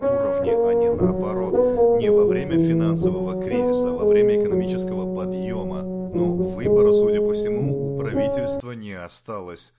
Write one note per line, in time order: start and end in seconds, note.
0.01 0.46 C#4
0.46 0.96 A#3
1.00 1.50 F#3
1.52 1.76 B3
1.76 2.01 A#3
2.01 2.26 G#3
2.26 2.49 F#3
2.49 2.99 E3
3.01 3.50 F#3
3.50 3.99 B3
3.99 4.49 G#3
4.50 6.12 F#3
6.14 6.37 F3
6.37 6.62 F#3
6.63 7.60 G#3
7.60 8.10 C#3
8.14 8.60 C#4